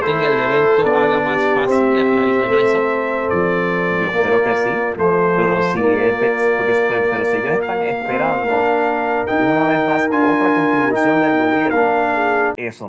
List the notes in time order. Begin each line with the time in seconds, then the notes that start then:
0.00 A3 E4 A4 C5
0.81 B3 D4 D5
1.25 G4
1.65 C4 E5
2.46 A3 A4
3.29 F3 D5
4.12 A#3 F4
4.96 F3 A3 C5
5.74 A#3 D5
7.61 F5
8.05 C4
8.43 D4 A#4
9.26 D#4 G5
10.10 D4 F4 G#5
10.90 D#4 G5
11.70 A#3 D4 F5
12.13 G#4